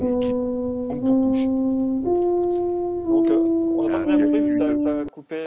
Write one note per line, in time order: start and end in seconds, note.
0.00 1.01 B3
1.01 2.03 C4
2.05 3.04 F4
3.04 4.04 E4
4.04 5.05 D4